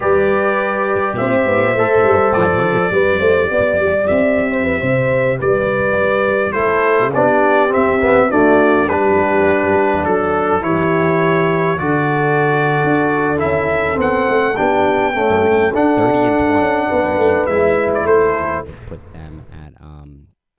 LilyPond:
<<
  \new Staff \with { instrumentName = "trumpet" } { \time 4/4 \tempo 4 = 103 d''2 e''2 | d''2. e''4~ | e''4~ e''16 d''2 c''8.~ | c''16 d''4 e''4 d''4 b'8.~ |
b'4~ b'16 a'4 cis''4.~ cis''16~ | cis''16 d''2~ d''8. e''4 | fis''4 g''2 fis''4~ | fis''2 e''8. d''16 c''4 | }
  \new Staff \with { instrumentName = "horn" } { \time 4/4 b'2 c''2~ | c''4 b'8 c''8 d''4.~ d''16 c''16 | b'16 c''4 b'2 a'8.~ | a'16 g'2 fis'4 g'8.~ |
g'4~ g'16 a'4 g'4.~ g'16~ | g'16 a'2.~ a'8.~ | a'4 g'4 a'2~ | a'4 b'2 a'4 | }
  \new Staff \with { instrumentName = "trombone" } { \time 4/4 g'2. a'4~ | a'4 g'2.~ | g'2.~ g'16 e'8.~ | e'16 d'4 c'8 b8 a4 d'8.~ |
d'2~ d'16 e'4.~ e'16~ | e'16 fis'2~ fis'8. e'4 | c'4 d'4 a4 d'4~ | d'2 e'2 | }
  \new Staff \with { instrumentName = "tuba" } { \time 4/4 g2 c'8 b8 a8 g8 | f4 g8 a8 b8 g8 c'4~ | c'16 c4 g2 a8.~ | a16 b4 c'4 d'4 g8.~ |
g4~ g16 fis4 e4.~ e16~ | e16 d4.~ d16 d'4 cis'4 | b8 a8 b4 cis'4 d'4~ | d'8 cis'8 b8 a8 gis4 a4 | }
>>